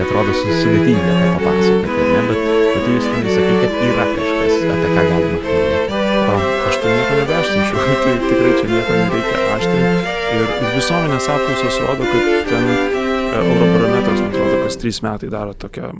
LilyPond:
<<
  \new Staff \with { instrumentName = "violin" } { \time 4/4 \tempo 4 = 130 b'2 cis''4 a'4 | b'4 cis''4. d''16 e''16 d''4~ | d''4 cis''8. b'2 c''16~ | c''8. d''4 e''4 f''4 g''16~ |
g''8. e''4 c''4 f''4 e''16~ | e''8. f''2~ f''16 g''4 | e''2 f''4 g''8 f''8 | e''4 d''2 c''4 | }
  \new Staff \with { instrumentName = "violin" } { \time 4/4 fis'4 gis'2 fis'4 | e'2. a'4 | b'4 a'4 gis'4.~ gis'16 a'16~ | a'8. b'4 c''2 d''16~ |
d''8. c''4 g'4 c''4~ c''16~ | c''4.~ c''16 d''2~ d''16 | c''2 b'8 a'8 g'4~ | g'4 a'4 g'8 f'8 e'4 | }
  \new Staff \with { instrumentName = "viola" } { \time 4/4 dis'4 e'4 cis'2 | b4 a4 b4 fis'4 | e'1~ | e'8. g'2 a'4 g'16~ |
g'4.~ g'16 e'4 f'8 a'8 g'16 | a'16 ais'8 a'4 ais'4 gis'16 g'4~ | g'2 f'4 d'4 | c'2 b4 g4 | }
  \new Staff \with { instrumentName = "cello" } { \time 4/4 b4 e4 f4 fis4 | gis4 a4 gis4 fis4 | gis4 a4 e4.~ e16 a16~ | a8. g4 c'8 b8 a4 b16~ |
b16 g8 c'4. ais8 a8 f8 c'16~ | c'8. f4 ais4 b4~ b16 | c'2 d'4 b4 | c'4 f4 g4 c4 | }
>>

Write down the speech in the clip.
atrodo sudėtinga tą papasakoti, ar ne? Bet, bet tu justinai sakai, kad yra kažkas, apie ką galima kalbėti. O, aš tai nieko nebeaštrinčiau, tai tikrai čia nieko nereikia aštrinti. Ir, ir visuomenės apklausos rodo, kad ten Eurobarometras, man atrodo, kas trys metai daro tokią